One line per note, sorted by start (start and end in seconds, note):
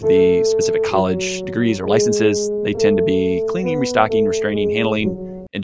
0.01 0.91 A3
0.91 1.82 F#3
1.83 2.74 G#3
2.74 3.63 A3
3.63 4.08 B3
4.09 4.52 A3
4.52 4.97 G#3
5.03 5.47 F#3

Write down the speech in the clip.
the specific college degrees or licenses. They tend to be cleaning, restocking, restraining, handling, and